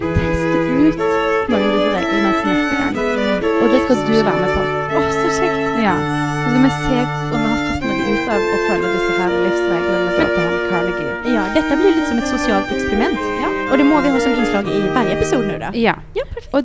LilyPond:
<<
  \new Staff \with { instrumentName = "violin" } { \time 4/4 \tempo 4 = 123 b'2 cis''4 d''4 | e''4 fis''4 e''8 d''8 cis''4 | d''2 e''2 | fis''2. f''4 |
g''4 a''4 f''4 d''4~ | d''2. g''4~ | g''1 | f''2 dis''2 | }
  \new Staff \with { instrumentName = "trumpet" } { \time 4/4 gis'2 a'4 gis'4 | a'2 b'4 a'4~ | a'1~ | a'1 |
c''2. ais'4~ | ais'1~ | ais'4 d''4 g'4 c''4~ | c''4 ais'8 gis'8 g'2 | }
  \new Staff \with { instrumentName = "viola" } { \time 4/4 e'2. d'4 | e'4 d'8 cis'8 b4 e'4 | fis'2 cis'2 | d'1 |
e'4 f'2.~ | f'2. dis'4~ | dis'4 d'4 dis'2~ | dis'4 d'4 ais2 | }
  \new Staff \with { instrumentName = "tuba" } { \time 4/4 e2 a4 b4 | cis'4 d'4 gis4 a4 | d2 a2 | d2. d'4 |
c'8 ais8 a2 ais4~ | ais2. dis'4~ | dis'8 d'8 c'8 b8 c'8 ais8 gis8 g8 | gis8 f8 ais4 dis2 | }
>>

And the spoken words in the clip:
jeg teste ut noen av disse reglene til neste gang. Men Og det skal du kjekt. være med på. Åh, så kjekt. Ja. Så skal vi se om vi har fått noe ut av å følge disse her livsreglene da, Men- til han Carnegie. Ja, Dette blir litt som et sosialt eksperiment. Ja. Og det må vi ha som innslag i hver episode nå. da. Ja. Ja. Og